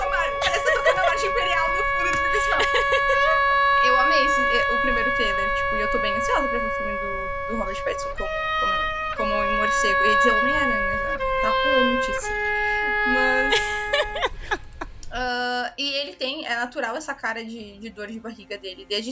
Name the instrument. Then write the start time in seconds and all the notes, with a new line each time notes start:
oboe
0.00 C#5
8.17 D#5
9.16 C#5
11.19 C5
12.22 G#4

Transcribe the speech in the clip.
mar... Parece que tá tocando a marcha imperial no fundo e assim, ó. Eu amei esse, eh, o primeiro trailer, tipo, e eu tô bem ansiosa pra ver o filme do, do Robert Pattinson como, como, como um morcego. Eu ia dizer Homem-Aranha já. Tá pulando notícia. Mas. ah, e ele tem, é natural essa cara de, de dor de barriga dele, desde